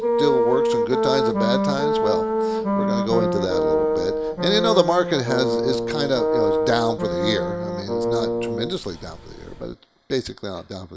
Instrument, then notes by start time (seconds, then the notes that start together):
bassoon
0.00 A#3
0.89 A3
1.32 G3
1.76 A3
2.63 G3
3.09 F3
3.47 D#3
4.36 F3
5.23 A#2
6.13 D#3
6.97 F3
7.85 A#2